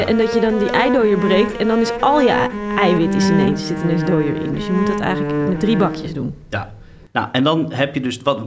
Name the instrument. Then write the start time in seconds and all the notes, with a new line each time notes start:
cello
0.00 A#3
0.50 B3
1.01 G#3
1.51 A#3
2.00 B3
2.51 G#3
3.01 G3
3.52 D#3
4.56 G#3
5.03 D3
5.53 D#3